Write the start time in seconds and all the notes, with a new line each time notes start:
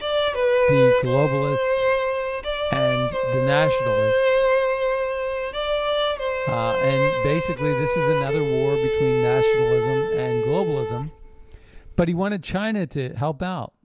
0.00 D5
0.34 B4
1.05 C5
2.43 D5
3.11 C5
5.52 D5
6.18 C5
7.57 B4
8.27 A4